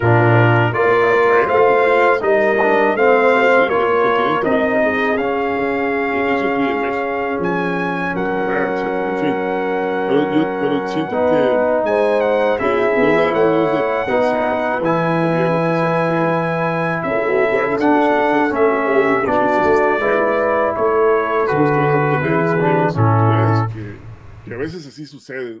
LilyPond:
<<
  \new Staff \with { instrumentName = "trumpet" } { \time 4/4 \tempo 4 = 81 ais'4 d''4 f''4 dis''4 | f''4 cis''4 dis''4 f''4~ | f''2 gis''4 fis''4~ | fis''1 |
gis''8 fis''8 e''4 fis''2 | gis''2. e''4 | fis''4 e''4 d''2 | cis''4 b'2 a'4 | }
  \new Staff \with { instrumentName = "horn" } { \time 4/4 f'4 ais'4 c''4 ais'4 | c''4 ais'4. gis'4.~ | gis'2. ais'4~ | ais'2. b'4 |
c''4 gis'4 cis''4 b'4~ | b'2. a'4~ | a'4. g'8 fis'4 b'4 | a'2 gis'4 e'4 | }
  \new Staff \with { instrumentName = "trombone" } { \time 4/4 d'4 f'2 dis'8 d'8 | c'4 f'4 dis'4 cis'4~ | cis'1~ | cis'2. dis'4~ |
dis'4 e'2 dis'4 | e'1 | d'4 cis'4 d'4 e'4~ | e'4 fis'4 e'8 d'8 cis'4 | }
  \new Staff \with { instrumentName = "tuba" } { \time 4/4 ais,4 ais4 a4 g4 | a4 ais4 c'4 cis'4~ | cis'2 f4 fis4~ | fis2. b4 |
gis4 cis'8 b8 a4 b4 | e2. cis'4 | d'4 a4 b8 a8 gis4 | a4 d4 e4 a,4 | }
>>